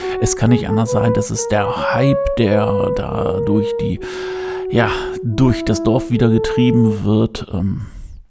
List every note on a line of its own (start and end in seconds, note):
0.00 0.43 F#4
0.44 0.66 G#4
0.66 0.85 A4
0.85 1.29 B4
1.34 1.54 A#4
1.54 1.76 B4
1.76 2.39 C#5
2.39 3.05 B4
3.08 3.95 A#4
3.96 5.28 F#4
5.28 6.11 E4
6.11 6.99 A4